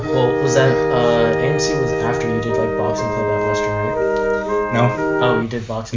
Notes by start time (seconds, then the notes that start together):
0.00 D#3 A#3 G4 D#5
2.46 G3 D#4 A#4
2.97 G#3 G#4 C5
3.92 G3 A#4
4.44 G#3 G#4 C5
4.94 D#3 G4 A#4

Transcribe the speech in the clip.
Well, was that uh, AMC was after you did like boxing club at Western, right? No, Oh, you did boxing.